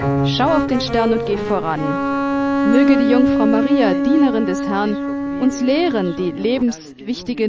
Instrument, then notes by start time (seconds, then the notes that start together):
double bass
0.00 C#3
0.46 C#4
0.69 C4
0.86 A#3
1.36 G#3
1.75 C#4